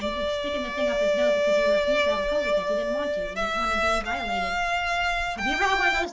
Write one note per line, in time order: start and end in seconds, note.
0.00 3.35 D5
3.35 4.03 E5
4.05 5.37 F5
5.37 6.05 G5